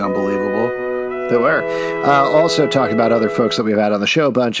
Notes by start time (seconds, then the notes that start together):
0.00 B3 F#4 B4 D#5
0.74 B2
1.09 E5
1.45 E3 G#4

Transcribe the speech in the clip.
unbelievable. They were. Uh, also, talking about other folks that we've had on the show a bunch.